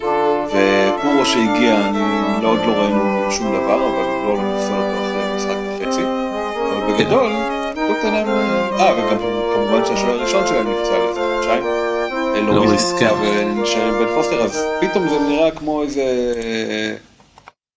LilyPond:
<<
  \new Staff \with { instrumentName = "violin" } { \time 4/4 \tempo 4 = 124 a'4 d''4 e''4 f''4 | e''4 d''4 b'4 c''4~ | c''4 d''2. | dis''2. f''8 dis''8 |
g''4 f''4 dis''4 d''4~ | d''8 dis''8 f''4 d''4 f''4 | g''2 a''2 | f''2 g''2 | }
  \new Staff \with { instrumentName = "saxophone" } { \time 4/4 f'4 a'2.~ | a'2 g'2~ | g'1~ | g'4 gis'2. |
ais'4 c''2 ais'4~ | ais'4 c''4 ais'4 c''4 | d''4 c''2. | d''2 ais'2 | }
  \new Staff \with { instrumentName = "saxophone" } { \time 4/4 d'4 f'4 e'4 d'4 | cis'4 d'2 e'4~ | e'4 b2. | c'4. cis'8 dis'8 c'8 cis'4 |
dis'8 d'8 c'4 f'2 | g'4 f'2.~ | f'4 e'4 f'2~ | f'2 dis'4 d'4 | }
  \new Staff \with { instrumentName = "bassoon" } { \time 4/4 d4 d'4 cis'4 d'4 | a8 g8 f4 g4 c4~ | c4 g2. | c'4 gis8 ais8 c'8 gis8 cis'4 |
dis'4 a8 f8 g8 a8 ais4 | a8 g8 a4 ais4 a4 | ais4 c'4 f2 | ais2 dis2 | }
>>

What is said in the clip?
ופורו שהגיע, אני לא עוד לא ראינו ממנו שום דבר, אבל לא, לא נפסול אותו אחרי משחק וחצי. אבל בגדול, טוטנאם, אה, אה, וגם כמובן שהשוער הראשון שלהם נפצע לאיזה חודשיים. אה, לוריס, לוריס נפצע כן. ונשאר עם בן פוסטר, אז פתאום זה נראה כמו איזה... אה,